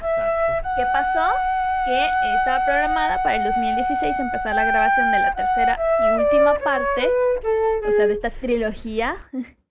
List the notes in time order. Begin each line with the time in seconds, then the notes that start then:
0.00 E5
0.62 F#5
4.50 G5
5.34 F#5
5.76 E5
6.17 D5
6.60 C#5
6.98 B4
7.43 A4
7.81 G#4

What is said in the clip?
Exacto. ¿Qué pasó? Que estaba programada para el 2016 empezar la grabación de la tercera y última parte, o sea, de esta trilogía.